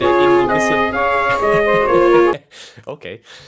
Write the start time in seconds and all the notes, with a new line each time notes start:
0.00 C#4 F4 G#4 C#5
0.45 C4 G#4 D#5
0.92 C#4 C#5 F5
1.40 G#3 D#5
1.65 C5
1.79 F#4
1.86 A#3 F4 C#5
2.11 A#4
2.24 G#4